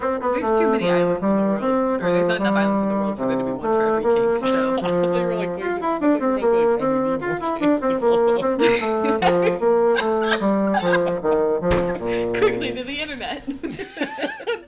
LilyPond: \new Staff \with { instrumentName = "bassoon" } { \time 4/4 \tempo 4 = 150 c'8 b8 a4 f4 g4 | c'4 f4 g2 | c4 a4 ais4 c'4 | f2 f'8 e'8 d'8 c'8 |
ais4 c'4 f'8 e'8 d'8 c'8 | ais4 c'8 ais8 a4 f4 | ais4 a4 g4 f4 | dis4 f4 ais,2 | }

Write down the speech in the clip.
there's too many islands in the world, or there's not enough islands in the world for there to be one for every kink. So I thought you were like clearly. I thought you were about to say like, and we need more kinks to fill them. quickly to the internet.